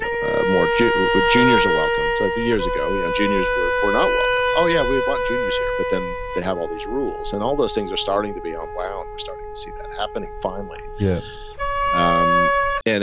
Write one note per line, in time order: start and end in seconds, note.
0.00 2.56 A#4
2.58 6.41 B4
6.41 11.56 G#4
11.58 12.81 C#5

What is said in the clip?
know, uh, more ju- juniors are welcome. So a few years ago, you know, juniors were, were not welcome. Oh yeah, we want juniors here, but then they have all these rules, and all those things are starting to be unwound. We're starting to see that happening finally Yeah, um, and,